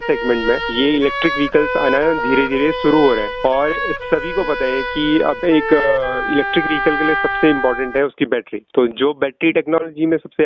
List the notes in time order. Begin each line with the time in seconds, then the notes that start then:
0.00 A#4
1.00 C#5
1.52 B4
2.00 A#4
2.50 B4
3.51 C#5
3.99 B4
5.49 A4
6.01 G4